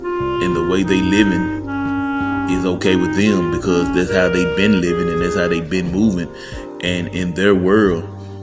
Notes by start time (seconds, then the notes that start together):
0.00 F4
0.80 D#4
1.62 C#4
2.80 D#4
3.22 F4
3.62 C#4
4.05 A#4
4.83 G#4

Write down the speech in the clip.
and the way they living is okay with them because that's how they've been living and that's how they've been moving. And in their world